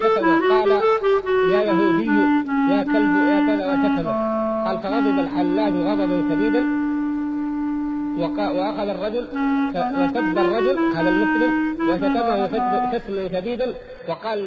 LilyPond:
\new Staff \with { instrumentName = "clarinet" } { \time 4/4 \tempo 4 = 148 a'8 e'8 fis'8 g'8 a'8 g'8 fis'4 | e'4 d'4 cis'4 d'4~ | d'4 cis'4 a2 | cis'4 d'2.~ |
d'1~ | d'2. cis'4 | b8 cis'8 dis'8 f'8 fis'8 e'8 dis'4~ | dis'4 e'8 cis'8 ais8 b16 cis'16 b4 | }